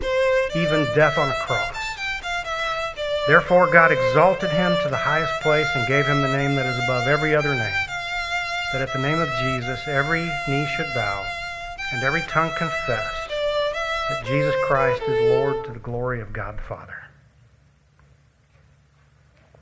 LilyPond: \new Staff \with { instrumentName = "violin" } { \time 4/4 \tempo 4 = 122 c''4 d''4 e''4 f''8 a''8 | g''8 f''8 e''4 d''4 c''4~ | c''4 d''4 e''4 f''4 | e''4 f''2 g''4 |
f''2 e''4. f''8~ | f''1 | g''4 e''2 d''4 | e''4 c''4 b'8 a'4. | }